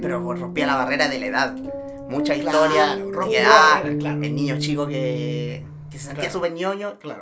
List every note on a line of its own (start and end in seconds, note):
0.00 0.54 F3
0.55 1.63 C4
1.64 2.16 C#4
2.16 2.70 D4
2.71 3.24 G3
3.24 3.78 A3
3.82 5.44 D3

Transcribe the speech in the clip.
pero rompía la barrera de la edad. Mucha Claro, historia. de rompió que, ah, claro. El niño chico que, que se sentía Claro. súper ñoño Claro.